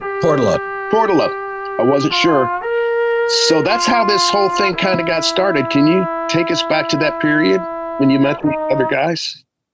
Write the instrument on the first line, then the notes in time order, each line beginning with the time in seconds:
trombone
0.00 G4
2.10 F4
2.61 A#4
3.67 F4
4.73 E4
8.42 D#4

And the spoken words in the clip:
Portola. Portola. I wasn't sure. So that's how this whole thing kind of got started. Can you take us back to that period when you met the other guys?